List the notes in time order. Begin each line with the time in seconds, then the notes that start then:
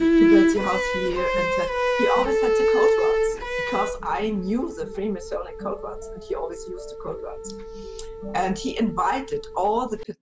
0.00 E4
0.56 B4
1.15 C5
1.68 B4
2.25 A4
3.40 B4
3.97 A4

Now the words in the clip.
to build the house here. And uh, he always had the code words because I knew the Freemasonic code words and he always used the code words. And he invited all the